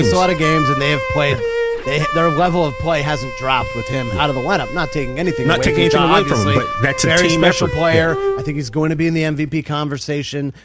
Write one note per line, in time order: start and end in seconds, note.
0.00 0.20 A#4
0.20 0.40 C5
0.41 0.80 D5
0.80 1.38 C5
1.38 1.78 A#4
1.83 1.99 C5
1.99 2.39 D5
2.43 5.24 C5
5.24 5.63 A#4
5.63 6.03 A4
6.06 6.86 D5
6.86 7.65 C5
7.65 8.05 B4
8.08 8.48 G4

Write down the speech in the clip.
missed a lot of games, and they have played. They their level of play hasn't dropped with him out of the lineup. Not taking anything, Not away taking from anything Ja, away from him, but that's a very team special effort. player. I think he's going to be in the MVP conversation.